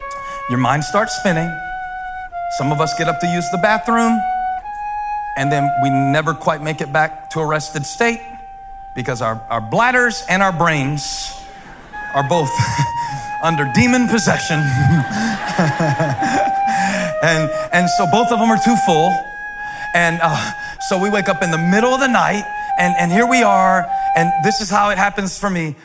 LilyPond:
\new Staff \with { instrumentName = "flute" } { \time 4/4 \tempo 4 = 78 cis''4 fis''2 f''4~ | f''4 fis''4 gis''4 f''4 | g''1~ | g''2.~ g''8 gis''8 |
ais''4 gis''4 g''2 | gis''4 g''4 dis''4 f''4 | g''4 gis''2 g''4~ | g''4 gis''8 g''8 f''4 g''4 | }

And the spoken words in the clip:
Your mind starts spinning. Some of us get up to use the bathroom and then we never quite make it back to a rested state because our, our bladders and our brains are both under demon possession. and, and so both of them are too full. And uh, so we wake up in the middle of the night and, and here we are. And this is how it happens for me.